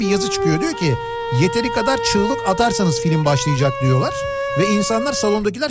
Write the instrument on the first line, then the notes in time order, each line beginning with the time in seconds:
violin
0.00 G4
0.72 A#4
3.24 B4
3.59 C#5